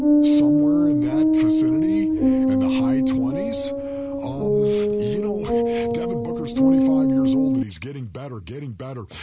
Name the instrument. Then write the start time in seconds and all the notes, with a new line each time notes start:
tuba
0.00 D4
1.07 D#4
2.20 C4
3.28 C#4
4.38 G#3
5.46 A#3
6.55 C4